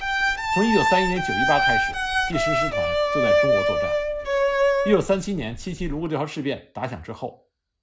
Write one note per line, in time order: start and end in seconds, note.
0.00 0.37 G5
0.37 1.15 A5
1.15 1.92 G5
1.92 2.31 F#5
2.33 2.71 E5
2.71 4.25 D5
4.25 5.03 C#5